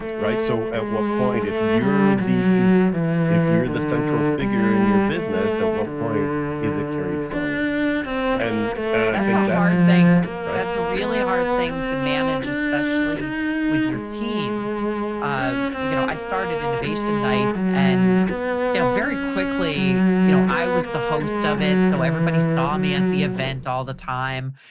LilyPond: \new Staff \with { instrumentName = "cello" } { \time 4/4 \tempo 4 = 82 a4 gis4 a8 g8 fis4 | e4 d4 g4 a4 | d2 d'4 c'8 ais8 | a8 g8 f4 ais4 b4 |
c'4 d'4 dis'4 gis4~ | gis4 cis'8 c'8 ais4 gis4 | fis4 b4 cis'4 fis4 | b8 ais8 gis8 fis8 e4 fis4 | }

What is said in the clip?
Right. So at what point, if you're the if you're the central figure in your business, at what point is it carried forward? Yeah. And and that's I think that's a that's hard thing. Right? That's a really hard thing to manage, especially with your team. Uh, you know, I started innovation nights and you know, very quickly you know, I was the host of it. So everybody saw me at the event all the time.